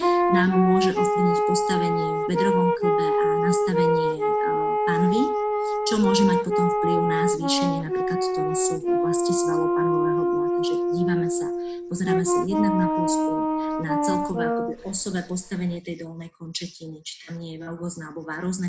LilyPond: \new Staff \with { instrumentName = "saxophone" } { \time 4/4 \tempo 4 = 130 f'4 fis'4 gis'2~ | gis'4 ais'4 gis'2 | ais'4 gis'2.~ | gis'4 ais'4 gis'2 |
cis'4 fis'2 f'4~ | f'1~ | f'2 fis'8 f'8 dis'4~ | dis'2 d'4 ais4 | }